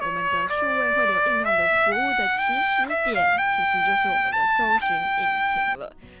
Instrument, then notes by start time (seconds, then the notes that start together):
trumpet
0.00 C#5
0.49 D5
1.44 E5
1.92 F#5
2.38 G5
2.89 E5
3.15 F5
3.38 G5
4.32 A5
4.81 G5